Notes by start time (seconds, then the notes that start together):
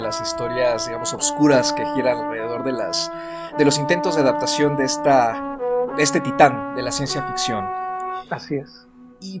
0.00 E4
1.19 D4
2.36 E4
3.51 D4
5.30 C#4
5.58 B3
5.89 C#4
7.07 F#4